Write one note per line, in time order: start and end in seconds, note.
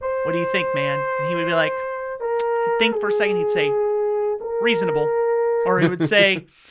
0.01 2.20 C5
2.20 2.92 A#4
2.92 4.38 G#4
4.41 5.82 A#4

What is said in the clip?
what do you think, man? And he would be like, he'd think for a second, he'd say, reasonable. Or he would say,